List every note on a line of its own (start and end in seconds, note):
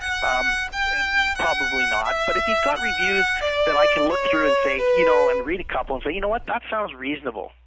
0.00 0.68 F#5
0.72 1.35 G5
1.35 2.03 F#5
2.05 2.73 E5
2.76 3.41 F#5
3.41 4.09 D5
4.10 4.78 C#5
4.78 5.46 B4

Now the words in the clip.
Um, Probably not, but if he's got reviews that I can look through and say, you know, and read a couple and say, you know what, that sounds reasonable.